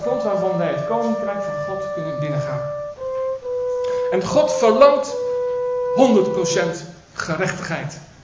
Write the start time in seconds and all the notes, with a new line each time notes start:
0.00 D5
2.97 C5
3.41 B4
4.26 C5
5.07 B4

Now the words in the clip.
grond waarvan wij het koninkrijk van God kunnen binnengaan. En God verlangt 100% gerechtigheid